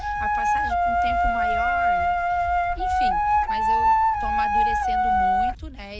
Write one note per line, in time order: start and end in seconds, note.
0.00 0.69 G#5
0.69 2.76 F5
2.76 3.10 F#5
3.10 3.45 G#5
3.46 4.14 A5
4.14 4.82 G#5
4.82 5.51 F#5